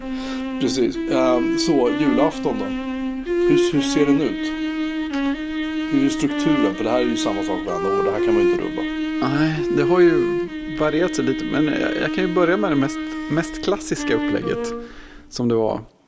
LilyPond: \new Staff \with { instrumentName = "viola" } { \time 4/4 \tempo 4 = 129 c'2 e'2 | d'4 c'2 f'4 | cis'4 dis'2 cis'8 dis'8~ | dis'4. d'4 dis'4.~ |
dis'8 g'4 f'4 dis'4.~ | dis'8 f'2 dis'4.~ | dis'1~ | dis'2 d'4 ais4 | }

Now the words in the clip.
Precis. Ehm, så, julafton då. Hur, hur ser den ut? Hur är strukturen? För det här är ju samma sak varenda år. Det här kan man ju inte rubba. Nej, det har ju varierat sig lite. Men jag, kan ju börja med det mest, mest klassiska upplägget. Som det var.